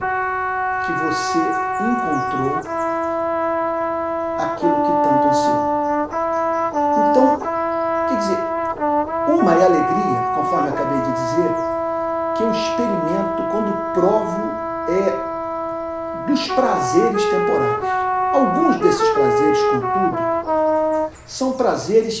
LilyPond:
\new Staff \with { instrumentName = "trombone" } { \time 4/4 \tempo 4 = 91 fis'1 | e'2. d'4~ | d'4~ d'16 e'4 d'4 e'8.~ | e'4~ e'16 d'8 e'8 fis'4.~ fis'16~ |
fis'16 e'2.~ e'8.~ | e'1~ | e'4 fis'4 gis'4 fis'4~ | fis'8 gis'16 a'16 gis'4 fis'8 e'8 dis'4 | }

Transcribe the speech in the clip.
que você encontrou aquilo que tanto ansiou. Então, quer dizer, uma é alegria, conforme acabei de dizer, que eu experimento quando provo é dos prazeres temporais. Alguns desses prazeres, contudo, são prazeres